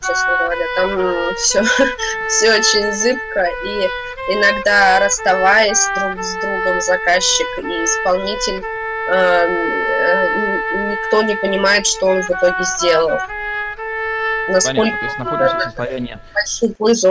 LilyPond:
\new Staff \with { instrumentName = "oboe" } { \time 4/4 \tempo 4 = 122 fis'4 b'4 ais'4 b'4 | a'2. b'4~ | b'8 c''4 b'4 a'4 g'8~ | g'8 a'2 b'4 a'8~ |
a'8 b'4 a'2~ a'8~ | a'1~ | a'8 gis'8 fis'4 e'8 fis'8 gis'4 | a'2 gis'4 e'4 | }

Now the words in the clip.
честно говоря. Там все, все очень зыбко, и иногда расставаясь друг с другом, заказчик и исполнитель, э, никто не понимает, что он в итоге сделал. Насколько Понятно, то есть находимся в состоянии... Большую пользу